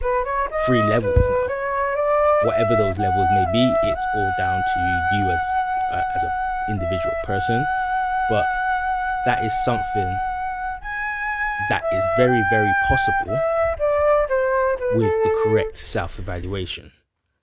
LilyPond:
\new Staff \with { instrumentName = "flute" } { \time 4/4 \tempo 4 = 122 b'8 cis''8 dis''4 b'4 cis''4 | d''4 e''4 fis''4 e''4 | fis''1~ | fis''4.~ fis''16 e''4 fis''4~ fis''16~ |
fis''1~ | fis''2 gis''2 | e''4 g''2 e''4 | d''4 c''4 b'8 a'4. | }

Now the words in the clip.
three levels now. Whatever those levels may be, it's all down to you as uh, as a individual person. But that is something that is very, very possible with the correct self evaluation.